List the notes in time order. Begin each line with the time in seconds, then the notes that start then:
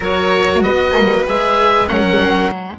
0.00 F#3 F#4 A#4 C#5
0.62 B3 B4 D#5
0.91 A#3
1.27 G#3 G#4 E5
1.87 F#3 C#4 A#4 F#5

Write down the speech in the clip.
Ada ada ada